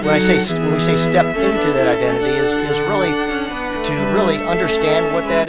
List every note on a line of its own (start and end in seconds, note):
0.00 0.45 F#3
0.00 0.43 D#4
0.00 0.46 A4
0.00 0.46 F#5
0.47 1.33 E3
0.47 1.35 B3
0.47 1.34 G#4
0.47 2.18 E5
1.33 1.54 A3
1.33 1.53 C#4
1.33 3.49 A4
1.53 1.77 B3
1.53 1.75 D4
1.78 2.00 C#4
1.78 1.99 E4
1.99 2.19 A3
1.99 2.20 C#4
2.18 2.62 D4
2.18 4.58 D4
2.18 3.92 F#5
2.62 3.05 D3
3.08 3.29 D4
3.29 3.51 C#4
3.49 3.72 B3
3.49 4.36 B4
3.75 3.96 A3
3.96 4.37 G3
3.96 5.45 E5
4.36 5.22 A3
4.36 5.23 A4
4.58 5.45 C#4
5.22 5.44 G#3
5.22 5.45 B4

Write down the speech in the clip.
when I say when we say step into that identity is is really to really understand what that